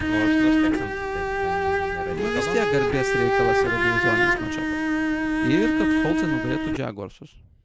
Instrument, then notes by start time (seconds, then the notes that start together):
cello
0.00 D#4
0.75 G4
2.18 G#4
2.93 G4
3.66 F4
4.37 D#4